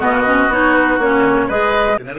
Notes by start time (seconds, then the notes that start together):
0.00 B2 B3 F#4 D#5
0.25 C#4
0.48 B3 D#4 C#5
0.73 B4
0.98 A#3 C#4 C#5
1.47 G#3 G#4 B4 D#5